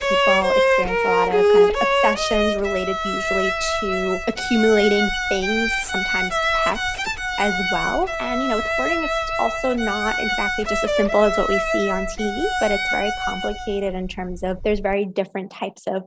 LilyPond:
\new Staff \with { instrumentName = "violin" } { \time 4/4 \tempo 4 = 138 cis''4 c''4 ais'4 gis'4 | cis''4 dis''4 e''2~ | e''2 fis''2~ | fis''8 g''4 fis''4 e''4 fis''8 |
g''16 a''16 fis''2 e''4.~ | e''2~ e''8 fis''4.~ | fis''8 e''8 d''8 e''2~ e''8 | fis''1 | }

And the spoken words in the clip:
people experience a lot of kind of obsessions related usually to accumulating things, sometimes pets, as well. And, you know, with hoarding, it's also not exactly just as simple as what we see on TV, but it's very complicated in terms of there's very different types of